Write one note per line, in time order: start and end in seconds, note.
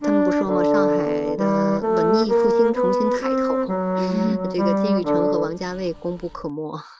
0.00 0.46 D4
0.46 1.37 D3
1.37 1.80 G3
1.80 2.26 A3
2.27 2.73 A#3
2.73 3.18 B3
3.21 3.67 C4
3.67 4.56 F#3
4.56 5.02 G3
5.02 5.48 D3